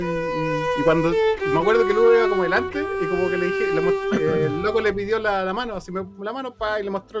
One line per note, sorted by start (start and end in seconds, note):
0.00 1.09 B4
1.09 1.37 A4
1.39 1.61 G4
1.61 2.71 F#4
2.73 4.93 G4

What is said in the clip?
Y, y- y cuando me acuerdo que luego iba como delante y como que le dije, le eh, el loco le pidió la, la mano, así me, la mano pa, y le mostró